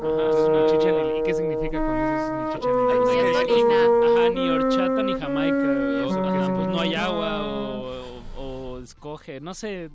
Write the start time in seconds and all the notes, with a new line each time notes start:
0.00 D#3
1.72 D#4
2.60 B3
3.47 A#3
4.33 C4
5.21 C#4
6.08 F#3
6.94 G#3